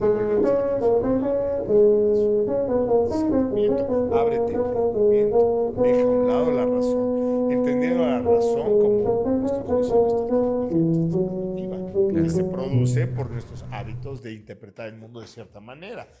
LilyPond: \new Staff \with { instrumentName = "tuba" } { \time 4/4 \tempo 4 = 146 gis4 cis'4 ais8 c'8 cis'4 | gis2 cis'8 b8 ais8 dis'8 | c'8 gis8 cis'8 b8 ais4 b8 ais8 | gis4 ais4 b2~ |
b1 | ais4 gis4 ais8 c'8 cis'8 b8 | ais4 b4 e4 fis4~ | fis4 g8 e8 fis4 b,4 | }